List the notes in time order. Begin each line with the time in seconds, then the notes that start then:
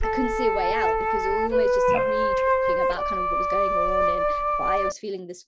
0.02 A4
1.50 B4
1.95 C5
2.96 D5